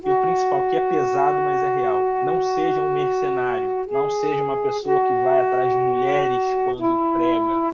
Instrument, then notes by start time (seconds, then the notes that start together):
saxophone
0.00 F#4
3.86 G#4
4.81 F#4
6.75 E4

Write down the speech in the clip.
e o principal, que é pesado, mas é real. Não seja um mercenário, não seja uma pessoa que vai atrás de mulheres quando prega.